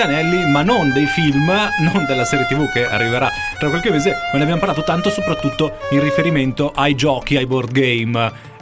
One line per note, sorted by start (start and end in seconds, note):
0.00 0.65 F5
0.66 1.30 G5
1.32 1.94 G#5
1.94 2.59 F5
2.59 3.22 F#5
3.22 3.55 G#5
3.55 3.87 F#5
3.88 4.52 F5
4.52 5.80 D#5
5.80 6.44 C#5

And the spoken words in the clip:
Anelli, ma non dei film, non della serie TV che arriverà tra qualche mese, ma ne abbiamo parlato tanto soprattutto in riferimento ai giochi, ai board game.